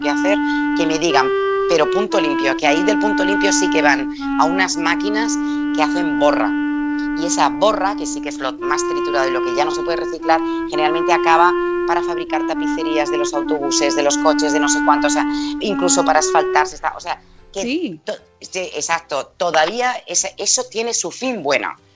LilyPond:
\new Staff \with { instrumentName = "clarinet" } { \time 4/4 \tempo 4 = 115 d'2 g'4. fis'8 | e'4 d'2. | cis'4 d'2.~ | d'1~ |
d'8 f'2. e'8~ | e'8 f'2. e'8 | d'8 e'8 f'8 e'16 d'16 e'4 d'4~ | d'2 cis'4 fis'4 | }